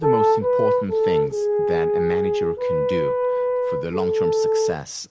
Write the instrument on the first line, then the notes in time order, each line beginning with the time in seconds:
horn
0.01 A4
0.41 B4
0.88 A4
1.29 G#4
2.57 B4
3.91 A4